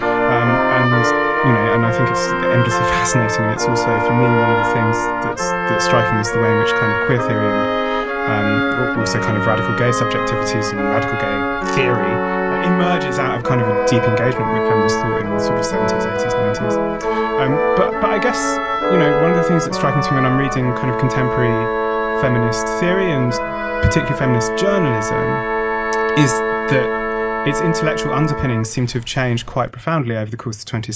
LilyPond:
<<
  \new Staff \with { instrumentName = "oboe" } { \time 4/4 \tempo 4 = 67 d''2 c''2 | ais'2 c''4 cis''4 | dis''4 f''4 dis''2 | f''4 a'2 b'4 |
cis''4 b'2 cis''8 d''8 | e''2 d''4 cis''4~ | cis''2 b'4 cis''4~ | cis''1 | }
  \new Staff \with { instrumentName = "trumpet" } { \time 4/4 f'4 ais'2 a'4 | f'2 a'4 ais'4 | gis'2 ais'4 gis'4~ | gis'4 fis'2 e'4~ |
e'1 | a'4 gis'4 a'2~ | a'2 b'4 a'4~ | a'1 | }
  \new Staff \with { instrumentName = "trombone" } { \time 4/4 d'8 dis'8 f'4. c'8 f'8 dis'8 | d'2 f'2 | dis'4 cis'2 c'4 | cis'2. b4 |
a4 gis8 a8 b8 gis8 a8 b8 | cis'4 b4 fis'4 e'4~ | e'1~ | e'1 | }
  \new Staff \with { instrumentName = "bassoon" } { \time 4/4 ais,8 c8 d8 dis8 f2 | ais,2 f4 ais4 | c'4 cis'4 fis4 gis4 | cis4 fis2 gis4 |
a4 e8 fis8 gis8 e8 a4~ | a8 cis8 d8 e8 fis8 gis8 a4~ | a2 gis4 a4~ | a1 | }
>>